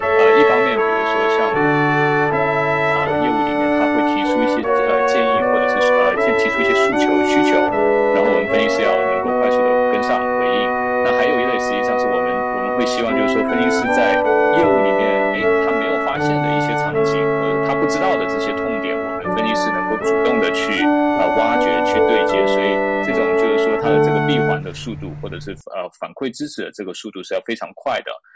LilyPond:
<<
  \new Staff \with { instrumentName = "trumpet" } { \time 4/4 \tempo 4 = 78 e''4 cis''4 d''4 e''4 | fis''2 cis''4 d''4 | e''4 fis''4 e''2 | dis''1~ |
dis''4 e''8 fis''8 g''8 fis''8 e''4~ | e''4 fis''4 e''2~ | e''4 d''4 e''4 fis''4~ | fis''4 e''2 fis''4 | }
  \new Staff \with { instrumentName = "horn" } { \time 4/4 cis''4 a'2.~ | a'4. b'8 cis''4. b'8 | a'8 g'8 fis'4 b'4 cis''4 | b'1~ |
b'4 g'8 a'8 b'2 | a'1~ | a'1 | b'2 a'2 | }
  \new Staff \with { instrumentName = "trombone" } { \time 4/4 a'4 e'4 fis'4 e'4 | d'2 fis'2 | e'4 d'2 cis'8 fis'8~ | fis'1~ |
fis'4 e'4 d'2 | cis'4 d'4 cis'2~ | cis'4 d'4 cis'4 d'4~ | d'2 cis'4 a4 | }
  \new Staff \with { instrumentName = "tuba" } { \time 4/4 a2 d4 cis'4 | d'2 ais4 b4 | cis'4 d'4 gis4 ais4 | b1~ |
b4 c'4 b8 a8 g4 | a4 d4 a2~ | a4 fis4 a4 d'8 cis'8 | b8 a8 g4 a4 d4 | }
>>